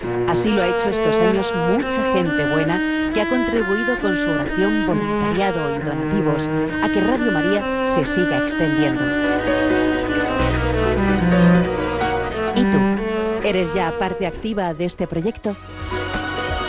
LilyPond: \new Staff \with { instrumentName = "cello" } { \time 4/4 \tempo 4 = 134 ais,4 ais4 a4 ais4 | c'4 d'4 dis'4 e'4 | f'4 d'4 dis'4 gis4 | ais4 dis2 dis'4 |
d'4 c'4 d'4 dis'4 | d'4 dis'4. d'8 c'8 ais8 | a8 g8 f4 ais4. a8 | g4 a4 ais2 | }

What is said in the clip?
Así lo ha hecho estos años mucha gente buena que ha contribuido con su oración, voluntariado y donativos a que Radio María se siga extendiendo. ¿Y tú? ¿Eres ya parte activa de este proyecto?